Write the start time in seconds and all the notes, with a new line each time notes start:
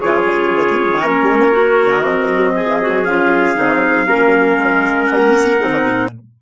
0.00 C#3 F4 G#4 C#5
1.00 A#3 C#4 A#4
1.52 F#4
2.02 C4 D#5
2.55 G#4
2.81 F#4
3.04 C#4 F4 F5
3.55 C4 D#4
4.07 A#3 C#4 A#4
4.57 G#3
5.05 A#3 F#5
5.58 C4 D#4